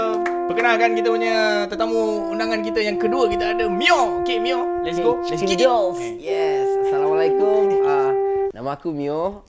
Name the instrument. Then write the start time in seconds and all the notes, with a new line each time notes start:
horn
0.00 F4
1.72 E4
2.86 F4
6.25 G4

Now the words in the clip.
perkenalkan kita punya tetamu undangan kita yang kedua. Kita ada Mio. Okay, Mio. Let's go. Let's Chicken kick it. Eh. Yes. Assalamualaikum. uh, nama aku Mio.